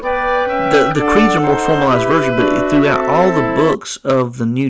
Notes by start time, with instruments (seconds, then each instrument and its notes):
0.00 bassoon B3, clarinet B4, oboe D5, flute G5
0.46 bassoon C#4, oboe E5
0.94 bassoon D4, clarinet A4, oboe D5, flute F#5
1.42 bassoon D#4, oboe C5
1.88 bassoon E4, clarinet G4, oboe B4, flute E5
2.34 bassoon D4, clarinet F#4
2.83 bassoon C4, oboe A4
3.28 clarinet E4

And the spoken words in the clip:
the the creeds are more formalized version, but throughout all the books of the New